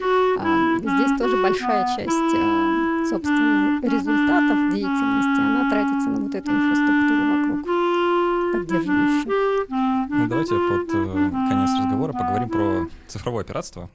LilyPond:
\new Staff \with { instrumentName = "clarinet" } { \time 4/4 \tempo 4 = 149 fis'4 e'4 cis'4 fis'4 | b4 e'2. | d'4. cis'8 d'2 | cis'1 |
d'2. f'4~ | f'4. e'8 d'4 g'4 | c'4 d'8 e'8 f'4 e'8 d'8 | c'2 b4 e'4 | }